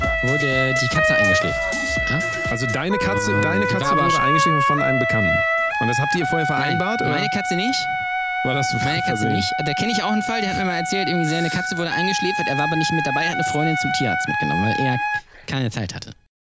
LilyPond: \new Staff \with { instrumentName = "trumpet" } { \time 4/4 \tempo 4 = 126 e''2 dis''4 e''4~ | e''2 b'2 | cis''2 e''2 | gis''4 fis''2.~ |
fis''1~ | fis''1~ | fis''4 gis''2. | fis''2 gis''2 | }